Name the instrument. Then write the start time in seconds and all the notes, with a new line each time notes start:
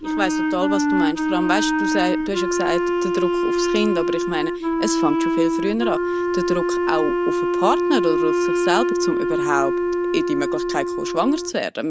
clarinet
0.00 D#4
0.57 D4
1.13 D#4
2.31 F4
4.59 E4
5.76 F4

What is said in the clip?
Ich weiß total, was du meinst. Vor allem, weißt du, du hast ja gesagt, der Druck aufs Kind, aber ich meine, es fängt schon viel früher an. Der Druck auch auf einen Partner oder auf sich selber, um überhaupt in die Möglichkeit kommen, schwanger zu werden.